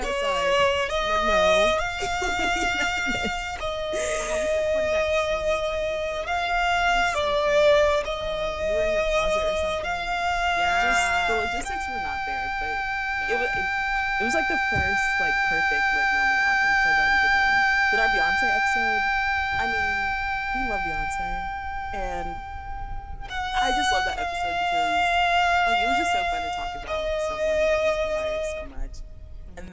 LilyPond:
\new Staff \with { instrumentName = "violin" } { \time 4/4 \tempo 4 = 67 cis''4 dis''4 f''2 | dis''2. f''4 | d''4 dis''2 f''4~ | f''4 g''2.~ |
g''1~ | g''1~ | g''2 fis''4 f''4~ | f''2 dis''2 | }